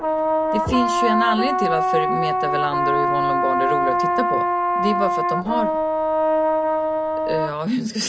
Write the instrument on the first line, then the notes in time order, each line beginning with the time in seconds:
trombone
0.00 D#4
0.71 F4
1.37 F#4
2.71 F4
5.48 D#4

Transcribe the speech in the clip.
Det finns ju en anledning till varför Meta Velander och Yvonne Lombard är roliga att titta på. Det är bara för att de har ja,